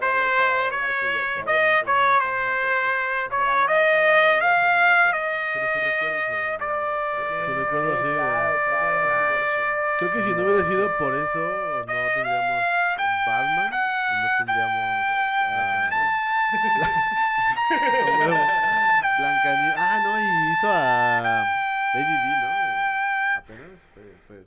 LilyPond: \new Staff \with { instrumentName = "trumpet" } { \time 4/4 \tempo 4 = 82 c''4 cis''4 dis''8 cis''8 c''4~ | c''8 cis''8 dis''4 f''4 dis''4~ | dis''4 d''2.~ | d''1~ |
d''16 dis''8 f''4 g''4 fis''4 g''16~ | g''4.~ g''16 a''2~ a''16 | ais''4 a''4 g''4 a''4~ | a''4 g''2. | }